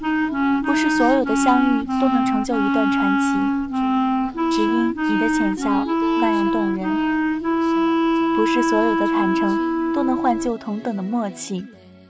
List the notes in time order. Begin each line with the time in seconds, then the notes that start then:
0.00 D#4
0.31 C#4
0.62 D#4
1.22 C#4
1.85 C4
2.48 C#4
3.69 C4
4.34 E4
4.93 D#4
5.56 C#4
5.85 E4
6.79 D#4
7.41 E4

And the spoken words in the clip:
不是所有的相遇都能成就一段传奇，只因你的浅笑那样动人；不是所有的坦诚都能换就同等的默契，